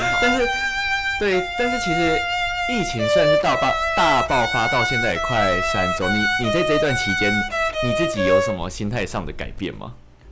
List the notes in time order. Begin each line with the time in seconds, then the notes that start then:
0.00 F5
0.39 G5
1.31 F5
2.99 D5
3.44 E5
4.28 F#5
5.14 E5
6.01 F#5
6.43 D#5
6.85 F#5
7.51 E5
7.73 D#5
8.16 C#5